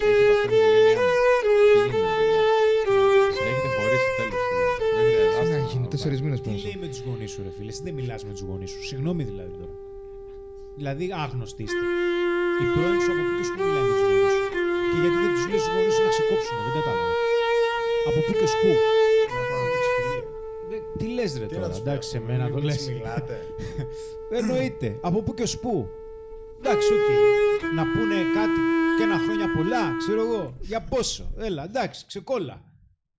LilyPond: \new Staff \with { instrumentName = "violin" } { \time 4/4 \tempo 4 = 63 gis'8 a'8 b'8 gis'8 a'4 g'8 c''8~ | c''8 b'8 a'4 g'2~ | g'1~ | g'16 f'2 g'4 f'8.~ |
f'16 a'4 ais'2 a'8.~ | a'16 b'4 a'2~ a'8.~ | a'1 | gis'4 e'2. | }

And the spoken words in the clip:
Έχει επαφές με την οικογένειά μου. Τι γίνεται, ρε παιδιά; Έχετε χωρίσει τέλος, φίλε. Δεν χρειάζεται. Τι Άστα να γίνει, τέσσερι μήνες Τι πέρασαν. λέει με τους γονείς σου, ρε φίλε. Εσύ δεν μιλάς με τους γονείς σου. Συγγνώμη δηλαδή τώρα. Δηλαδή, άγνωστοι είστε. Η πρώην σου από πού και σου πού μιλάει με τους γονείς σου; Και γιατί δεν τους λες στους γονείς σου να ξεκόψουν, δεν κατάλαβα. Από πού και σου πού. Μπορεί να έχουν αναπτύξει φιλία. Δεν- τι λες, ρε Τι να τώρα, τους εντάξει, σε πει, μένα μην- το μην λες. τους μιλάτε. Εννοείται. Από πού και σου πού. Εντάξει, οκ. Να πούνε κάτι και ένα χρόνια πολλά, ξέρω εγώ. Για πόσο; Έλα, εντάξει, ξεκόλα.